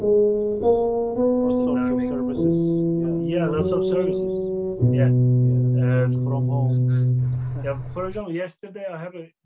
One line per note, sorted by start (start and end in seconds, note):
0.00 0.60 G#3
0.62 1.16 A#3
1.16 2.36 B3
2.36 3.56 E3
3.58 4.78 F#3
4.81 7.21 B2